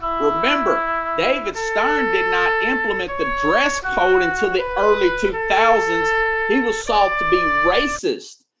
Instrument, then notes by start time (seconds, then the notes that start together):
oboe
0.00 E4
1.54 A4
3.07 C#5
3.82 F#4
4.58 B4
5.32 A4
6.86 D5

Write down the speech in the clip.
remember, David Stern did not implement the dress code until the early 2000s. He was sought to be racist